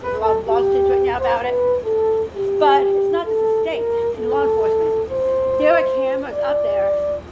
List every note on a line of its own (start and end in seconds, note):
0.02 0.21 B4
0.21 0.45 A4
0.46 1.16 G4
1.18 1.41 C5
1.41 1.83 B4
1.83 2.29 A4
2.34 3.24 G4
3.24 3.70 A4
3.70 4.16 A#4
4.16 5.08 A4
5.08 6.24 C5
6.30 7.23 D5